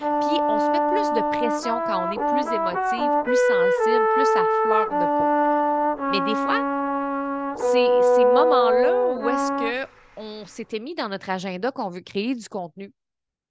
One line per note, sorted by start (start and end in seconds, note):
0.00 1.62 D4
1.62 2.16 E4
2.18 2.45 D4
2.45 2.72 E4
2.74 2.98 F#4
2.98 3.25 D4
3.25 3.79 B4
3.79 4.87 A4
4.90 5.97 D4
5.97 7.59 C#4
7.60 9.19 B3
9.19 9.73 C#4